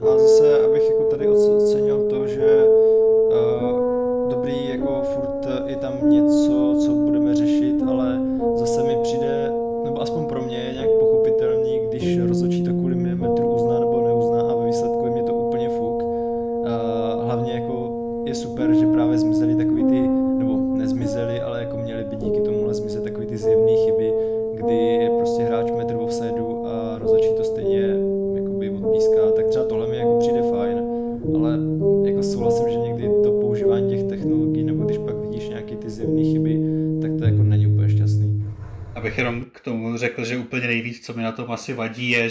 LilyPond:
\new Staff \with { instrumentName = "tuba" } { \time 4/4 \tempo 4 = 50 a4 gis4 a4 b4 | cis'4 d'4. c'8 ais4~ | ais4 a4 f4 ais4~ | ais2.~ ais8 dis'8~ |
dis'8 c'4 cis'4 gis4 a8~ | a8 ais2 a8 g4 | a4 ais4 dis8 g8 ais8 gis8 | g8 dis8 gis4 dis4 gis,4 | }